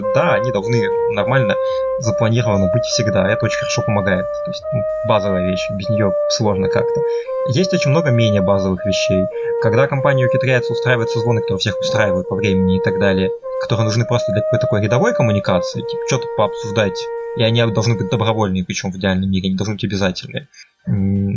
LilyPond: \new Staff \with { instrumentName = "horn" } { \time 4/4 \tempo 4 = 103 c''4 ais'4 c''4. d''8 | dis''4 d''2. | dis''2 d''4 ais'4~ | ais'8 c''8 d''2 dis''4 |
ais'4 c''4 ais'2 | c''4 ais'2 c''8 d''8 | dis''4. d''4 c''8 ais'4~ | ais'1 | }